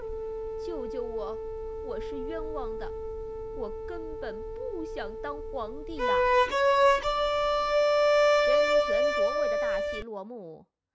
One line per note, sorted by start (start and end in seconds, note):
0.00 5.98 A4
5.98 6.48 B4
6.50 7.00 C#5
7.03 10.02 D5